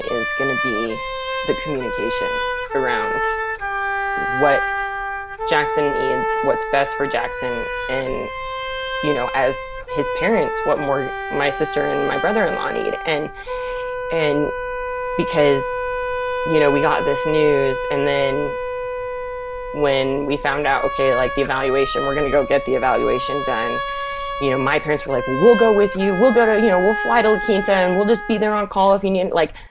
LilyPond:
\new Staff \with { instrumentName = "oboe" } { \time 4/4 \tempo 4 = 67 d''4 c''4 b'4 a'4 | g'2 a'2 | b'4 c''2 b'8 a'8 | g'2. b'4~ |
b'1~ | b'2. cis''4 | dis''4 cis''2. | c''4 gis'2. | }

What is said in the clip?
is going to be the communication around what Jaxon needs, what's best for Jaxon, and you know as his parents what more my sister and my brother-in-law need and and because you know we got this news and then when we found out okay like the evaluation we're going to go get the evaluation done you know my parents were like well, we'll go with you we'll go to you know we'll fly to la quinta and we'll just be there on call if you need like